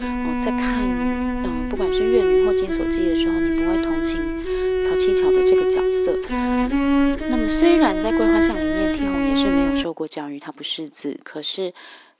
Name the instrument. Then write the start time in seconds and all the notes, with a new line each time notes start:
viola
0.00 B3
1.77 F#4
2.68 E4
4.44 F#4
6.29 B3
6.70 C#4
7.19 D#4
8.08 E4
8.53 D#4
8.98 C#4